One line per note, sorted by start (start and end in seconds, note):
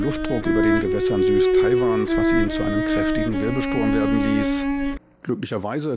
0.00 0.41 D#4
0.44 0.83 E4
0.83 2.06 F#4
2.07 2.47 E4
2.47 3.30 D#4
3.32 4.96 C#4